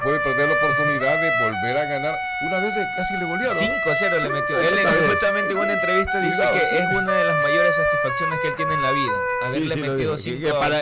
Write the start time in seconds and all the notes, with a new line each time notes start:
0.00 D5
0.99 E5
1.52 F#5
3.50 E5
4.28 D5
5.55 E5
6.06 F#5
7.07 D5
8.07 C#5
8.30 B4
8.57 C#5
9.06 B4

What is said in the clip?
puede perder la oportunidad de volver a ganar. Una vez le, casi le golearon. 5-0 le metió. Él Él en- una entrevista dice Cuidado, que sí. es una de las mayores satisfacciones que él tiene en la vida. Haberle Sí, sí, lo metido dijo. 5 Que para-